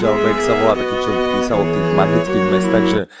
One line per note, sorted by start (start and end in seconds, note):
0.00 0.38 G#3
0.00 2.26 B3
0.00 0.75 G#4
0.00 0.74 E5
0.39 0.74 A#3
0.74 1.49 B3
0.74 1.50 F#4
0.74 1.49 D#5
1.50 2.25 E3
1.50 2.25 G#4
1.50 2.99 C#5
2.25 2.99 F#3
2.25 2.99 A#3
2.25 2.63 F#4
2.63 2.99 E4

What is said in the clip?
alebo jak sa volá, taký, čo písal o tých magických mestách, že,